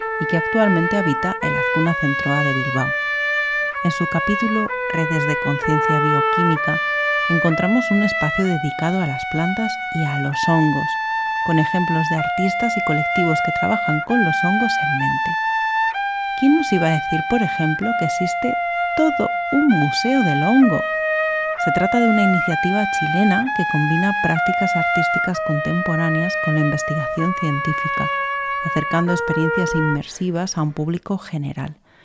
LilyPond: \new Staff \with { instrumentName = "trumpet" } { \time 4/4 \tempo 4 = 64 a'4. b'8 cis''4 d''4 | cis''4 b'4 a'4 d''4 | e''4 fis''2 a''4~ | a''4 f''2 g''4 |
a''4 g''2 f''4~ | f''4 g''4 dis''4 f''4 | g''4 gis''4 f''4 dis''4~ | dis''4 cis''2 ais'4 | }